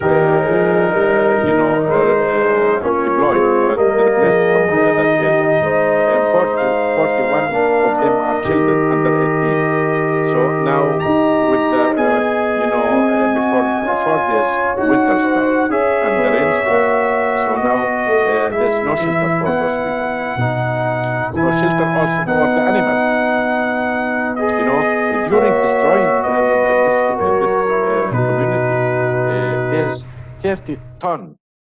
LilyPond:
<<
  \new Staff \with { instrumentName = "trumpet" } { \time 4/4 \tempo 4 = 64 ais'2 c''4 cis''4 | dis''2. f''4~ | f''8 dis''2.~ dis''16 ais''16~ | ais''8. gis''2. fis''16~ |
fis''8. e''2 dis''4 e''16~ | e''8. fis''2 gis''4 fis''16~ | fis''2 dis''4 e''4 | dis''4 cis''4 b'2 | }
  \new Staff \with { instrumentName = "horn" } { \time 4/4 g'8 gis'8 ais'4. gis'8 f'4 | ais'8 gis'4 g'8 c''2 | ais'2.~ ais'8. dis''16~ | dis''2.~ dis''16 cis''8.~ |
cis''16 c''8 cis''2 b'4~ b'16~ | b'1~ | b'2. cis''4 | b'4 ais'4 fis'2 | }
  \new Staff \with { instrumentName = "trombone" } { \time 4/4 dis'2. cis'8 c'8 | ais4 dis'2. | d'4 g'2.~ | g'8. gis'4. fis'8 f'4 fis'16~ |
fis'8. gis'4 fis'2 e'16~ | e'4.~ e'16 dis'4 e'4 dis'16~ | dis'2 gis'4 fis'4~ | fis'4. e'8 dis'2 | }
  \new Staff \with { instrumentName = "tuba" } { \time 4/4 dis8 f8 g8 dis8 gis4 ais8 gis8 | g8 f8 dis4 gis2 | ais4 dis2~ dis8. dis'16~ | dis'8. b4 c'4 cis'4 dis'16~ |
dis'8. cis'8 b8 ais4 b8 a8 gis16~ | gis16 e8 b4 b,4 e4 b16~ | b2. ais4 | b4 fis4 b,2 | }
>>